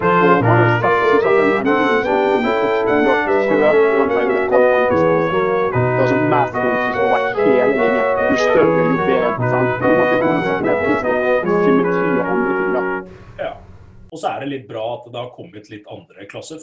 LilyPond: <<
  \new Staff \with { instrumentName = "trumpet" } { \time 4/4 \tempo 4 = 147 c''4 ais'4 d''4 e''4 | fis''4 g''2 fis''4 | e''2 fis''8 e''8 dis''4 | cis''2 b'2 |
dis''4 fis''4 e''2 | dis''4 cis''2 b'4 | dis''4 fis''4 e''4 dis''4 | cis''4 b'4 ais'2 | }
  \new Staff \with { instrumentName = "horn" } { \time 4/4 a'4 f'4 ais'2 | a'4 g'4 a'2 | b'4 a'8 g'8 fis'2 | gis'4 fis'2. |
b'4 cis''4 b'4 cis''4~ | cis''8 b'4. ais'4 fis'4 | b'4. ais'8 gis'4 fis'4 | gis'2 fis'2 | }
  \new Staff \with { instrumentName = "trombone" } { \time 4/4 f'4 d'4 f'4 g'4 | c'4 d'4 e'4. d'8~ | d'8 cis'16 b16 cis'2 b4~ | b4 ais4 dis'2 |
fis'2 gis'4 fis'4~ | fis'8 gis'16 a'16 gis'4 fis'8 e'8 dis'4 | fis'4 e'8 cis'8 b8 cis'8 dis'8 b8 | gis4 cis'2. | }
  \new Staff \with { instrumentName = "tuba" } { \time 4/4 f4 ais,4 ais8 a8 g4 | a4 b4 cis'4 d'4 | g4 a4 ais4 b4 | e4 fis4 b,2 |
b4 ais4 gis4 ais4 | b4 e4 fis4 b,4 | b4 e8 fis8 gis8 ais8 b4 | f2 fis2 | }
>>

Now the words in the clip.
og man har jo sett som sagt, den endringen du snakket om i kroppsbygging. Da, før det var en periode alt handlet om størrelse. Det var sånn mass monsters over hele linjen. Jo større, jo bedre. sant? Men nå begynner man å sette mer pris på symmetri og andre ting. da. Ja. Og så er det litt bra at det har kommet litt andre klasser.